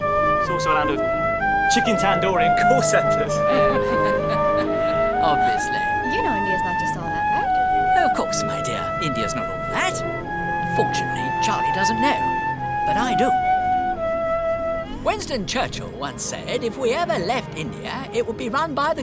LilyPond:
\new Staff \with { instrumentName = "flute" } { \time 4/4 \tempo 4 = 129 d''4 c''4 e''4 g''4 | e''4 f''4 e''4 d''4 | c''4 d''4 e''4 fis''4 | gis''4 a''2 gis''4 |
fis''4. e''2~ e''8~ | e''2 gis''2 | a''2. gis''4 | fis''2 e''2 | }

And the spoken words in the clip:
It's also a land of chicken tandoori and call centres. Obviously. You know India's not just all that, right? Of course, my dear. India's not all that. Fortunately, Charlie doesn't know. But I do. Winston Churchill once said if we ever left India, it would be run by the